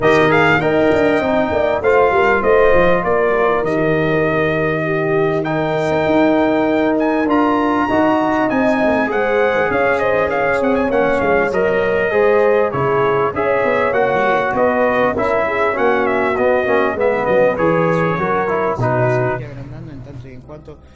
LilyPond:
<<
  \new Staff \with { instrumentName = "trumpet" } { \time 4/4 \tempo 4 = 99 dis''8 f''8 g''2 f''4 | dis''4 d''4 dis''2~ | dis''4 g''2~ g''8 gis''8 | ais''2 gis''4 fis''4 |
f''8 dis''8 f''8 fis''16 gis''16 fis''8 f''8 dis''4~ | dis''4 cis''4 e''4 fis''4 | dis''4 e''4 fis''8 e''8 dis''4 | e''8 dis''8 cis''2 b'4 | }
  \new Staff \with { instrumentName = "horn" } { \time 4/4 ais'4 dis''4. d''8 c''8 ais'8 | c''4 ais'2. | g'4 ais'2.~ | ais'4 dis''2 c''4 |
cis''8 c''8 cis''2. | c''4 gis'4 cis''2 | b'4 ais'8 gis'8 fis'2 | b'2 ais'4 fis'4 | }
  \new Staff \with { instrumentName = "trombone" } { \time 4/4 g'8 gis'8 ais'4 dis'4 f'4~ | f'2 g'2~ | g'4 dis'2. | f'4 fis'4 dis'4 gis'4~ |
gis'2 cis'4 ais'4 | gis'4 e'4 gis'4 fis'4~ | fis'4 e'4 cis'4 b8 cis'8 | b4 gis'4 fis'8 e'8 dis'4 | }
  \new Staff \with { instrumentName = "tuba" } { \time 4/4 dis4 dis'8 d'8 c'8 ais8 a8 g8 | a8 f8 ais4 dis2~ | dis2 dis'2 | d'4 dis'4 c'4 gis4 |
cis'4. c'8 ais8 gis8 fis4 | gis4 cis4 cis'8 b8 ais4 | b4 cis'4 ais4 b8 ais8 | gis8 fis8 e4 fis4 b,4 | }
>>